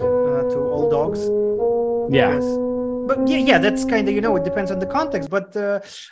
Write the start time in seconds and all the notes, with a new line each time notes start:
0.00 B3
0.79 A#3
1.05 G#3
1.58 A#3
2.11 B3
3.15 C4
4.24 C#4